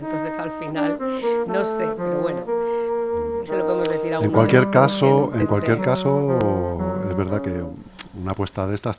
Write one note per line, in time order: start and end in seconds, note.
0.00 0.74 D#4
0.75 0.98 D4
0.98 1.21 C4
1.21 1.46 A#3
1.47 1.96 A3
1.97 2.45 F3
2.45 3.44 A#3
3.47 4.31 D#3
4.31 5.29 G3
5.30 5.76 G#3
5.76 6.25 F#3
6.26 6.75 F3
6.77 7.25 F#3
7.25 7.74 C#3